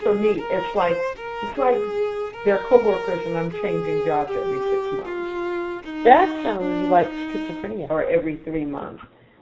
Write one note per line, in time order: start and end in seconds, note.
0.00 0.38 G#4
0.38 0.76 A#4
0.76 1.15 C5
1.16 1.55 A#4
1.55 2.33 G#4
2.33 3.50 A#4
3.51 4.27 G#4
4.27 5.04 G4
5.04 5.82 F4
5.84 6.60 D#4
6.60 6.98 D4
7.01 7.79 D#4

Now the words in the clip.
for me, it's like it's like they're coworkers, and I'm changing jobs every six months that sounds like schizophrenia. or every three months.